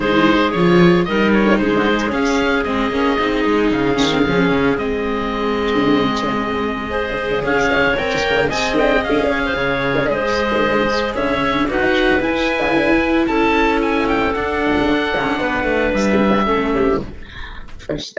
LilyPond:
<<
  \new Staff \with { instrumentName = "oboe" } { \time 4/4 \tempo 4 = 113 c''4 cis''4 dis''8 cis''8 c''4 | f''4 dis''2 f''4~ | f''4 dis''2.~ | dis''2 f''4 g''4 |
gis''8 g''8 f''2 dis''4~ | dis''4 e''4 fis''4 gis''4~ | gis''4 a''4 gis''8 g''8 fis''4~ | fis''2 e''2 | }
  \new Staff \with { instrumentName = "clarinet" } { \time 4/4 gis'2 ais'4 gis'4~ | gis'1~ | gis'1~ | gis'4 c''4 cis''2 |
dis''4. cis''16 c''16 cis''4 c''4~ | c''4 cis''4 b'2~ | b'4 a'2.~ | a'4 b'2 a'8 g'8 | }
  \new Staff \with { instrumentName = "viola" } { \time 4/4 dis'4 f'4 dis'2 | cis'4 c'8 cis'8 dis'4. cis'16 c'16 | cis'4 c'2.~ | c'4 gis'2 ais'4 |
gis'1~ | gis'2 fis'4 e'4~ | e'2. d'4~ | d'2. cis'4 | }
  \new Staff \with { instrumentName = "cello" } { \time 4/4 gis4 f4 g4 gis4 | cis'4 gis8 ais8 c'8 gis8 cis8 dis8 | f8 cis8 gis2.~ | gis2 cis'4 c'8 ais8 |
c'4 cis'4 cis4 gis4~ | gis4 cis'4 dis'4 e'4~ | e'4 cis'2 d'4~ | d'8 cis'8 b8 a8 g4 a4 | }
>>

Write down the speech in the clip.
me and what matters um, to to me generally. Okay, so I just want to share a bit of what I experienced from March when I started um, my lockdown, stay back at home. First,